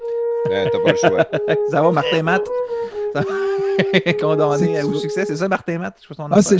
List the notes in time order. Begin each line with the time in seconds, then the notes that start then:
0.00 A#4
1.29 G#4
1.74 A#4
1.99 B4
2.24 G#4
2.46 B4
2.67 A#4
2.91 G#4
3.15 G4
4.05 G#4